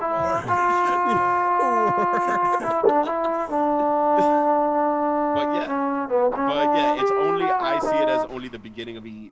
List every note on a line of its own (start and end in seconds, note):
0.00 0.43 E4
0.47 2.62 F4
2.62 2.84 E4
2.86 3.06 D4
3.06 3.49 E4
3.49 5.66 D4
5.66 6.08 C#4
6.08 6.30 B3
6.36 6.55 C#4
6.55 6.97 D4
6.97 7.40 G4
7.40 7.61 F#4
7.61 7.83 E4
7.84 8.28 D#4